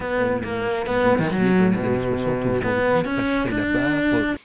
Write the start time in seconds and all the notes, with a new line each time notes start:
0.00 B3
0.43 A#3
0.86 B3
1.19 D#3
1.30 F#3
1.75 B2
2.63 B3
3.04 C#4
3.50 D4